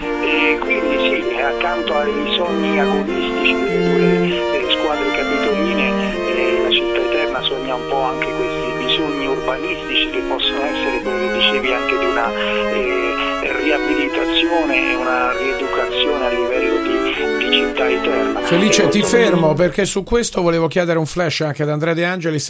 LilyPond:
<<
  \new Staff \with { instrumentName = "violin" } { \time 4/4 \tempo 4 = 98 ais'4 c''4 d''2 | dis''4 f''2 d''8 dis''8 | f''4 dis''2 d''4 | dis''1~ |
dis''4 gis''4 fis''4 e''4 | dis''4 e''4 fis''4 gis''4~ | gis''4 fis''8 e''8 d''4 e''4 | fis''4 e''4 d''4 cis''4 | }
  \new Staff \with { instrumentName = "violin" } { \time 4/4 f'1 | g'4 f'4 a'4 ais'8 c''8 | d''2 c''4 ais'4~ | ais'1~ |
ais'4 gis'8 ais'8 c''4 cis''4 | c''4 cis''4 b'2 | cis''2 b'4 a'8 g'8 | fis'8 gis'8 a'8 g'8 fis'8 gis'8 ais'4 | }
  \new Staff \with { instrumentName = "viola" } { \time 4/4 d'4 c'4 ais2~ | ais4 c'4 f'4. dis'8 | d'8 c'8 ais4 f'2 | g'1~ |
g'8 f'8 dis'4 gis'2~ | gis'2 fis'4 e'4~ | e'4 fis'2 e'4 | a8 b8 cis'4 d'8 e'8 fis'4 | }
  \new Staff \with { instrumentName = "cello" } { \time 4/4 ais4 a4 ais4 gis4 | g4 a4 f4 ais4~ | ais8 a8 g4 a4 ais4 | dis1 |
dis'8 cis'8 c'4 gis4 cis'4 | gis4 cis'4 dis'4 e'8 dis'8 | cis'8 b8 ais4 b4 cis'4 | d'4 a4 b4 fis4 | }
>>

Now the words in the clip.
E quindi sì, accanto ai sogni agonistici delle due eh, squadre capitoline, eh, la città eterna sogna un po' anche questi bisogni urbanistici che possono essere quelli che dicevi anche di una eh, riabilitazione e una rieducazione a livello di, di città eterna. Felice, ti fermo perché su questo volevo chiedere un flash anche ad Andrea De Angelis